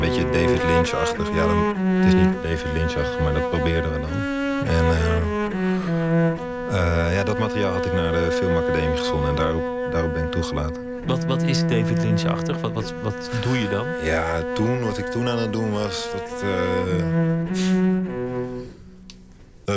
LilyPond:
\new Staff \with { instrumentName = "cello" } { \time 4/4 \tempo 4 = 103 b,4 b8 ais8 gis4 fis4 | b2. cis'4 | b8 a8 gis8 fis8 e4 b4~ | b1~ |
b2. e4~ | e2 b2~ | b2. ais4 | b4 e4 fis4 b,4 | }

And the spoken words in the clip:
beetje David Lynch-achtig. Ja, dan, het is niet David Lynch-achtig, maar dat probeerden we dan. En eh, ja, dat materiaal had ik naar de filmacademie gezonden. En daarop, daarop ben ik toegelaten. Wat, wat is David Lynch-achtig? Wat, wat, wat doe je dan? Ja, toen, wat ik toen aan het doen was, dat... dat